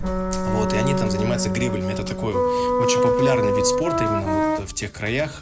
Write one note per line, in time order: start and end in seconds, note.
0.02 2.30 F#3
2.30 3.83 B3
3.83 4.21 E4
4.25 4.60 D#4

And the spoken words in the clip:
Вот, и они там занимаются греблями. Это такой очень популярный вид спорта именно вот в тех краях.